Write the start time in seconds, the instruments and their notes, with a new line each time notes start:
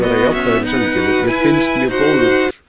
0.00 cello B3, viola B3, violin F#4 D#5
0.33 cello C#4, violin E5
0.62 cello D#4, violin B4 F#5
0.94 viola F#4
1.26 viola E4, cello E4, violin G#5
1.87 cello D#4, viola F#4, violin C5 F#5